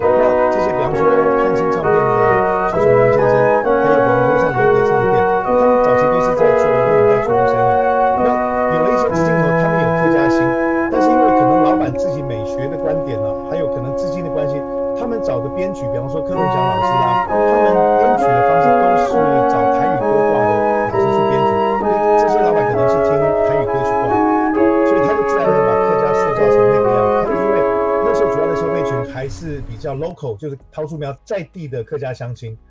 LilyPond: <<
  \new Staff \with { instrumentName = "flute" } { \time 4/4 \tempo 4 = 66 b'4 cis''4 dis''4 e''8 gis''8 | fis''2 dis''4 e''4 | fis''4 dis''4 gis''2 | fis''4 gis''2.~ |
gis''2 ais''4 gis''8 fis''8 | f''4 fis''4 gis''4 ais''4 | gis''8 fis''16 gis''16 e''4 gis''4 cis''4 | dis''2 cis''2 | }
  \new Staff \with { instrumentName = "horn" } { \time 4/4 fis'2 ais'4 b'4 | cis''8 b'8 ais'4 b'2 | cis''4 b'2. | c''4 cis''2.~ |
cis''2. c''4 | cis''2~ cis''8 b'8 ais'4 | gis'2. cis''4~ | cis''4 c''4 gis'2 | }
  \new Staff \with { instrumentName = "trombone" } { \time 4/4 dis'4 cis'4 fis'4 e'8 dis'8 | cis'4 fis'2 gis'4 | fis'2 e'2 | fis'4 f'2.~ |
f'2 fis'8 f'8 dis'4 | gis'4 cis'4 dis'4 e'4 | dis'4 cis'8 dis'8 e'8 fis'8 gis'4 | a'4 gis'8 fis'8 e'2 | }
  \new Staff \with { instrumentName = "tuba" } { \time 4/4 b4 ais4 gis8 fis8 gis4 | ais4 gis8 fis8 b4 ais8 gis8 | ais4 b4 e4 e'4 | dis'4 cis'2.~ |
cis'2 fis4 gis4 | cis'8 b8 ais4 gis4 g4 | gis4 cis'4. dis'8 e'8 cis'8 | fis4 gis4 cis'2 | }
>>